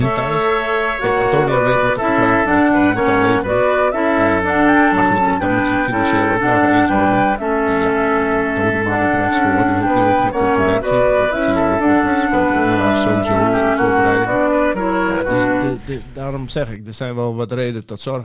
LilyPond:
<<
  \new Staff \with { instrumentName = "flute" } { \time 4/4 \tempo 4 = 122 e''2 fis''4 d''4 | e''4 fis''2 d''4 | e''4 fis''8 g''8 a''4 g''4~ | g''4 fis''4 g''4 e''4~ |
e''2 fis''2 | g''4 fis''8 e''8 d''4 e''4 | fis''2 e''2 | fis''4 d''4 cis''8. b'4~ b'16 | }
  \new Staff \with { instrumentName = "oboe" } { \time 4/4 cis''2. b'4 | a'4. b'8 cis''4 b'4 | a'2. b'4 | a'2 b'4 a'4~ |
a'1 | b'4 cis''4 b'4. a'8~ | a'4 b'2 a'8 g'8 | fis'4. b'8 ais'4 fis'4 | }
  \new Staff \with { instrumentName = "clarinet" } { \time 4/4 a'2 fis'2 | e'4 d'4 cis'4 fis'4 | e'4 d'4. cis'8 d'4 | e'4 d'2 cis'4~ |
cis'2 d'2~ | d'4 cis'4 fis'4 e'4 | d'2. cis'4~ | cis'4 d'4 e'4 d'4 | }
  \new Staff \with { instrumentName = "bassoon" } { \time 4/4 a2 ais4 b4 | cis'4 d'4 ais4 b4 | cis'4 d'4 fis4 b4 | cis'4 d'4 g4 a4~ |
a2 d'4 cis'4 | b4 ais4 b4 cis'4 | d'8 cis'8 b8 a8 g4 a4 | ais4 b4 fis4 b,4 | }
>>